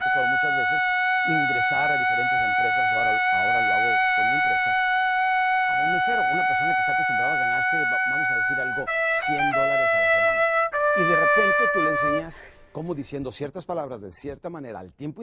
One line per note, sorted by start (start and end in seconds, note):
0.00 8.86 F#5
8.86 9.20 E5
9.22 9.38 F#5
9.38 9.52 G5
9.52 10.71 E5
10.72 12.26 D5